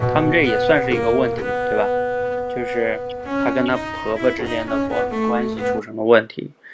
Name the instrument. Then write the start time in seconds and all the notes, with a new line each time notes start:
double bass
0.00 B2
0.44 B3
0.92 A#3
1.40 B3
3.25 C#4
3.72 D#4
4.16 E4
4.46 D#4
4.67 C#4
4.90 B3
5.11 A3
5.58 B3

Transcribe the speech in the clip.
他们这也算是一个问题，对吧？就是她跟她婆婆之间的关关系出什么问题，